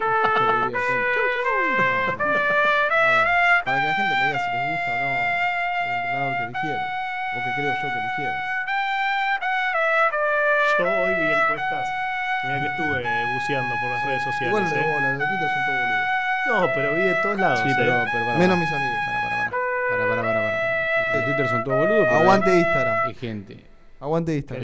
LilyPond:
\new Staff \with { instrumentName = "trumpet" } { \time 4/4 \tempo 4 = 83 a'4 b'4 c''4 d''4 | e''8 f''8 g''4 f''2~ | f''4 fis''2. | g''4 fis''8 e''8 d''4 e''4 |
fis''2 gis''2~ | gis''4 fis''2 e''4 | fis''4 gis''2 b'4 | e''2 dis''4 e''4 | }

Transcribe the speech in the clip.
Lo diría siempre. Chau, chau. No, no, no. A ver, para que la gente me diga si les gusta o no el entrenador que eligieron. O que creo yo que eligieron. Yo hoy vi encuestas. Y mira que estuve buceando por las redes sociales. Igual de ¿eh? bola, los de Twitter son todos boludos. No, pero vi de todos lados. Sí, ¿eh? pero, pero para, Menos para. mis amigos. Para, para, para. Para, para, para, para, para. Los de Sí. Twitter son todos boludos. pero Aguante hay- Instagram. hay gente. Aguante Instagram.